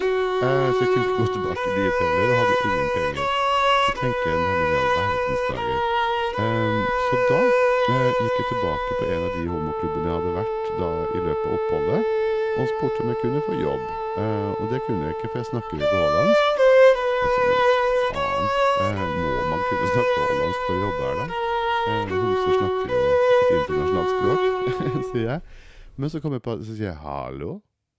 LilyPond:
\new Staff \with { instrumentName = "violin" } { \time 4/4 \tempo 4 = 76 fis'2 b'2 | cis''4 b'2 ais'4 | b'1 | a'1~ |
a'1 | d''4 c''8 b'4. cis''4 | b'2. ais'4 | fis'4 b'4 fis'2 | }